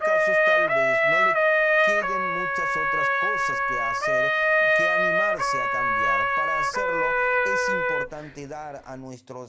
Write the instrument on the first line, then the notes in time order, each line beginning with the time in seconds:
trumpet
0.00 D#5
0.68 E5
1.34 D#5
2.02 C#5
4.01 D#5
5.38 C#5
6.74 B4